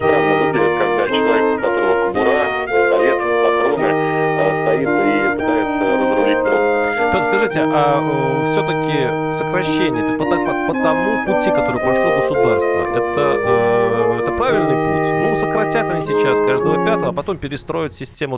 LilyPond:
<<
  \new Staff \with { instrumentName = "trumpet" } { \time 4/4 \tempo 4 = 112 dis''4 d''4 c''4 ais'4 | dis''4 f''8 dis''8 d''4 dis''4~ | dis''4 f''4 g''2 | f''2 g''2~ |
g''2~ g''8 gis''8 ais''8 g''8 | gis''4 g''8 f''8 dis''4 f''8 dis''8 | d''2. dis''4~ | dis''2 c''4 cis''4 | }
  \new Staff \with { instrumentName = "horn" } { \time 4/4 ais'2 a'4 ais'4 | a'8 ais'8 c''4 ais'2~ | ais'2. c''4~ | c''4 ais'2.~ |
ais'1 | c''4 d''4 c''2 | ais'1~ | ais'2 gis'2 | }
  \new Staff \with { instrumentName = "saxophone" } { \time 4/4 g'4 f'4 dis'4 f'4 | fis'4 f'2 g'4~ | g'4 f'4 dis'2~ | dis'4 d'4 dis'2~ |
dis'2. f'4 | dis'4 d'4 g'4 f'4~ | f'4 g'4 gis'8 f'8 g'4~ | g'2 dis'4 cis'4 | }
  \new Staff \with { instrumentName = "tuba" } { \time 4/4 dis4 ais4 c'4 cis'4 | c'8 ais8 a4 ais4 dis4~ | dis4 d'4 dis'8 d'8 c'8 ais8 | gis4 ais4 dis2~ |
dis2 dis'4 d'4 | c'4 b4 c'8 ais8 a4 | ais8 gis8 g4 ais4 dis4~ | dis2 gis4 f4 | }
>>